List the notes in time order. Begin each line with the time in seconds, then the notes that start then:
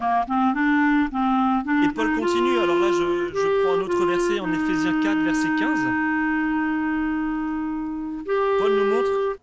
0.00 A#3
0.27 C4
0.54 D4
1.11 C4
1.64 D4
1.94 D#4
2.20 F4
3.32 G4
3.85 F4
4.39 D#4
8.25 G4